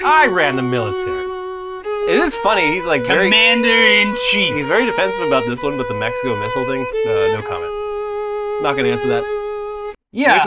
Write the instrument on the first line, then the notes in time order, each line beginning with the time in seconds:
violin
0.00 F#4
1.83 G#4
2.30 A#4
2.77 B4
4.60 A#4
5.56 B4
6.91 A4
7.40 G#4